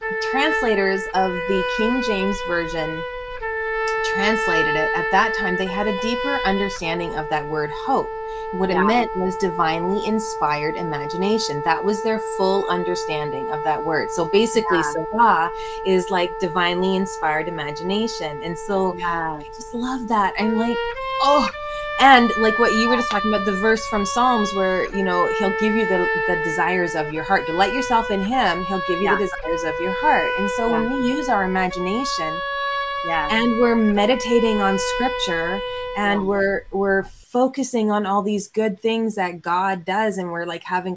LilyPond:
\new Staff \with { instrumentName = "oboe" } { \time 4/4 \tempo 4 = 53 a'4 b'2 a'4~ | a'4 b'4 a'2~ | a'1~ | a'1~ |
a'2 ais'8 c''8 d''4~ | d''4 cis''4 a'2 | b'4 cis''4 b'2 | cis''2 b'2 | }